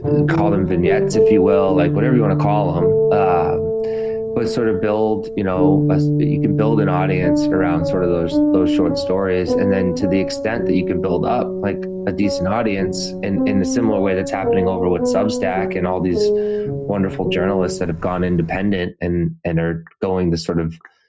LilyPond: \new Staff \with { instrumentName = "tuba" } { \time 4/4 \tempo 4 = 108 d8 e8 fis8 g8 a4 d4~ | d4 a2.~ | a2 d2~ | d4 d'4 cis'4 d'4 |
cis'4 b4 cis'4 fis4~ | fis2 cis'4 fis4 | c'4 cis'4 ais4 b4 | fis4 gis4 cis4 fis4 | }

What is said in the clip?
call them vignettes, if you will, like whatever you want to call them. Um, but sort of build you know a, you can build an audience around sort of those those short stories and then to the extent that you can build up like a decent audience in in a similar way that's happening over with substack and all these wonderful journalists that have gone independent and and are going the sort of